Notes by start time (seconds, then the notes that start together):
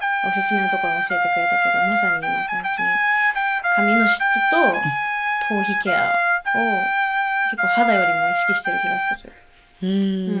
0.00 G5
1.09 F5
2.21 G5
2.48 G#5
2.63 G5
2.77 G#5
3.34 G5
3.63 F5
4.19 G5
4.73 G#5
5.86 F5
6.44 G5
7.56 F5
8.63 G5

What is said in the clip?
おすすめのところも教えてくれたけどまさに今最近髪の質とうん頭皮ケアを結構肌よりも意識してる気がする。うん。